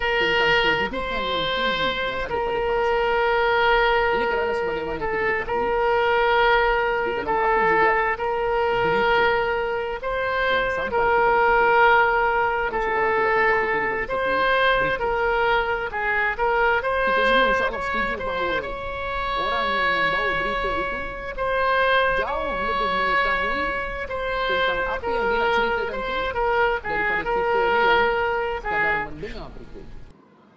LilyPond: \new Staff \with { instrumentName = "oboe" } { \time 4/4 \tempo 4 = 66 ais'4 c''4. ais'4.~ | ais'4. a'8 ais'2 | a'4 ais'2 c''4 | ais'2 a'4. c''8~ |
c''8 ais'4 gis'8 ais'8 c''4 cis''8 | c''8 cis''2. c''8~ | c''8 cis''2 c''4 ais'8~ | ais'8 c''8 ais'8 gis'8 ais'4. gis'8 | }